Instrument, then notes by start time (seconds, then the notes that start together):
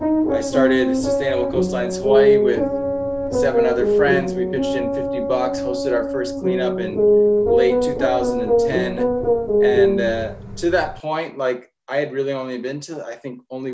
tuba
0.00 D#4
0.28 C#4
0.51 C4
1.03 C#4
1.55 F#3
2.03 G#3
2.56 C#4
3.32 B3
3.52 A#3
3.79 G#3
4.06 F#3
4.56 C#4
6.41 F#3
6.95 G#3
7.46 A#3
7.69 B3
7.98 C#4
8.21 B3
8.46 A#3
8.73 F#3
8.97 B3
9.23 A#3
9.47 G#3
9.75 G3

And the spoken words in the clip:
I started Sustainable Coastlines Hawaii with seven other friends. We pitched in 50 bucks, hosted our first cleanup in late 2010. And uh, to that point, like I had really only been to, I think, only